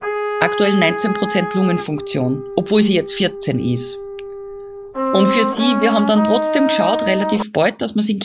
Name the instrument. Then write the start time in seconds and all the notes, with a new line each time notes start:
trombone
0.02 G#4
1.86 G4
4.94 C4
5.57 C#4
6.14 D#4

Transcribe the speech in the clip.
aktuell 19% Lungenfunktion, obwohl sie jetzt 14 ist. Und für sie, wir haben dann trotzdem geschaut, relativ bald, dass wir sie in den